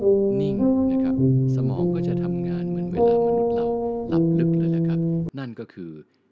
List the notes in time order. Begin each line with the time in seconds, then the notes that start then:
0.00 G3
0.58 C4
1.17 C3
1.76 F3
2.96 A#3
4.07 E3